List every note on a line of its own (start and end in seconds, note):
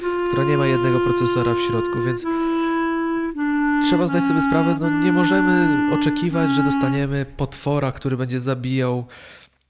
0.00 2.21 F4
2.21 3.32 E4
3.34 4.05 D4
4.05 4.79 C#4
4.79 6.27 D4
6.29 7.03 C#4